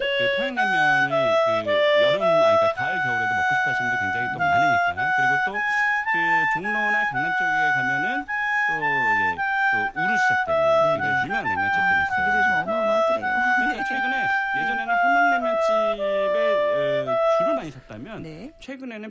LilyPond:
\new Staff \with { instrumentName = "clarinet" } { \time 4/4 \tempo 4 = 109 cis''4 fis''4 e''4 d''4 | e''4 fis''2. | f''4 fis''4 gis''4 a''4 | gis''4 fis''2 gis''4 |
a''4 g''4 fis''4 e''4 | fis''8 g''16 a''16 g''4 fis''4 e''4 | fis''4 g''2 f''4 | e''4 d''2 e''4 | }